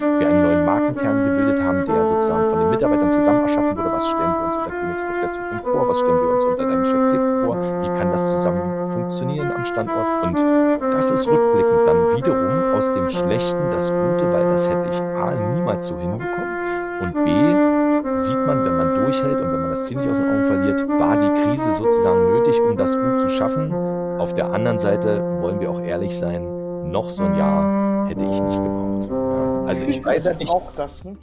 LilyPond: \new Staff \with { instrumentName = "bassoon" } { \time 4/4 \tempo 4 = 64 d'4 cis'4 a4 d'4 | e'4 f'4 b4 c'4 | f2 f'8 e'8 d'8 c'8 | ais4 c'4 f2~ |
f4~ f16 f'4 d'4 c'8.~ | c'4~ c'16 cis'4 d'8. dis'16 ais8.~ | ais16 c'4 f2~ f8.~ | f4 g4 g,4 c4 | }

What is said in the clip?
Wir einen neuen Markenkern gebildet haben, der sozusagen von den Mitarbeitern zusammen erschaffen wurde. Was stellen wir uns unter Königsdruck der Zukunft vor? Was stellen wir uns unter Deinischer Clip vor? Wie kann das zusammen funktionieren am Standort? Und das ist rückblickend dann wiederum aus dem Schlechten das Gute, weil das hätte ich A niemals so hinbekommen und B sieht man, wenn man durchhält und wenn man das Ziel nicht aus den Augen verliert, war die Krise sozusagen nötig, um das gut zu schaffen. Auf der anderen Seite wollen wir auch ehrlich sein, noch so ein Jahr hätte ich nicht gebraucht. Ja, also ich weiß, Wer braucht das, ne?